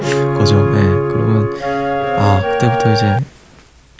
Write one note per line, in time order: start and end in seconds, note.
0.00 1.60 C#3
0.00 1.60 F4
0.00 1.59 G#4
0.00 1.60 C#5
1.59 2.00 C#4
1.59 2.40 G#4
1.59 3.19 C#5
1.59 2.40 F5
2.03 2.41 C4
2.40 3.19 A#3
2.40 3.19 A#4
2.40 3.19 G5